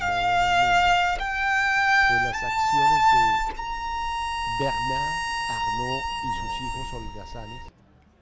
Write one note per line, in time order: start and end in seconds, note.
0.00 1.18 F5
1.19 2.33 G5
2.33 3.50 A5
3.56 7.68 A#5